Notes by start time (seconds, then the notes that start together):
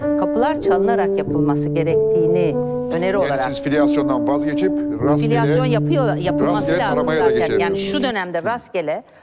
0.00 D4
0.63 G3
1.26 D3
1.89 A3
2.51 B3
3.13 C#4
3.74 D4
5.00 D3
6.26 D4
6.59 C#4
6.89 B3
7.18 A3
7.50 G3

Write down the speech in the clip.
kapılar çalınarak yapılması gerektiğini öneri Yani olarak siz filyasyondan vazgeçip rastgele, filyasyon yapıyor yapılması rastgele lazım taramaya da zaten. geçelim Yani şu dönemde rastgele